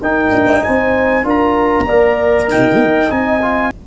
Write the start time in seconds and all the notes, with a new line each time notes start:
0.00 D#4 A#4 G5
0.30 D4
0.63 C4 C5 G#5
1.23 D4 F4 A#4 A#5
1.86 A#3 A#4 D5
2.47 D#4 D#5 G5
3.09 C4 D#4 G#5
3.41 F4